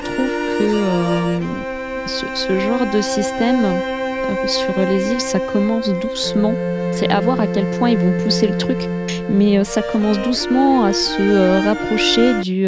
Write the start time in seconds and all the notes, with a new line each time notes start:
0.00 D4 F4 A#4 A#5
0.71 A#3 D5
1.38 C4 E4 C5 G5
6.20 F3 A4 F5
9.64 A#3 A#4 D5
9.99 C4 D#5
10.36 D4 F4 A#4
10.71 A#3
11.04 D#4 G5
11.72 D4 F4 F5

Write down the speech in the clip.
trouve que ce, genre de système sur les îles, ça commence doucement. C'est à voir à quel point ils vont pousser le truc. Mais euh, ça commence doucement à se euh, rapprocher du